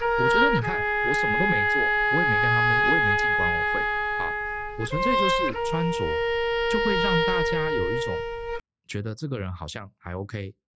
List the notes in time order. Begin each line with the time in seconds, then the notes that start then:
0.00 A#4
0.62 G#4
4.90 C5
5.53 A#4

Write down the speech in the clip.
我觉得你看，我什么都没做，我也没跟他们，我也没进管委会，好，我纯粹就是穿着，就会让大家有一种 觉得这个人好像还 OK，